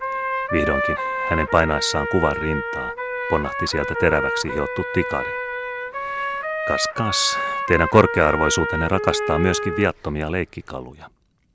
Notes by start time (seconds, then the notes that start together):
0.00 C5
0.48 D5
0.97 C5
1.47 A#4
2.96 B4
3.43 C#5
3.71 B4
3.94 A#4
4.47 B4
5.93 C#5
6.42 D#5
6.94 C#5
7.67 C5
7.93 A#4
8.93 G#4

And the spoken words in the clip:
Vihdoinkin hänen painaessaan kuvan rintaa ponnahti sieltä teräväksi hiottu tikari, Kas kas, teidän korkearvoisuutenne rakastaa myöskin viattomia leikkikaluja.